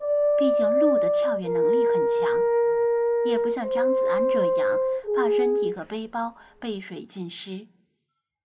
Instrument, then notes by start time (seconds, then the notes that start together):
horn
0.00 D5
1.44 A#4
3.61 C5
5.04 G#4